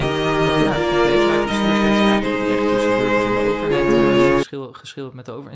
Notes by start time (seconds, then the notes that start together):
0.00 D#3 G4 A#4 D#5
0.71 A#3 F4 D5
1.12 G#3
1.47 G3 D#4 D#5
2.21 G#3 G#4 C5
3.70 C#3 F4 C#5